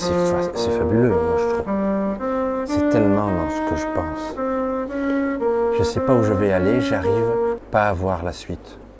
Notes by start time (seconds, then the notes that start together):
0.00 F3
0.52 A#2
1.08 A#3
1.65 G3
2.18 C4
2.67 D4
3.25 D#4
4.35 C4
4.87 C#4
5.39 A#3
5.94 C4
6.50 C#4
7.02 A#3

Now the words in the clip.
fabuleux, moi je trouve. C'est tellement dans ce que je pense. Je ne sais pas où je vais aller, j'arrive pas à voir la suite.